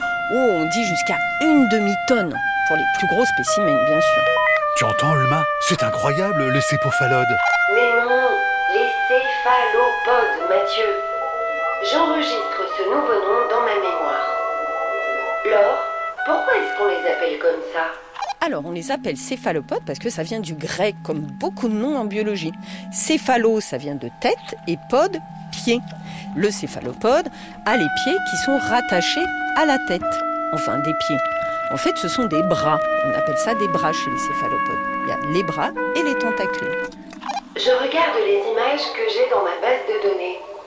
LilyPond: \new Staff \with { instrumentName = "trumpet" } { \time 4/4 \tempo 4 = 52 f''2 g''4 dis''4 | d''4 dis''4 f''4 g''4 | gis''4 e''2 dis''4 | e''2 fis''4 gis''4~ |
gis''1~ | gis''1 | fis''2 e''2 | dis''4 cis''2 b'4 | }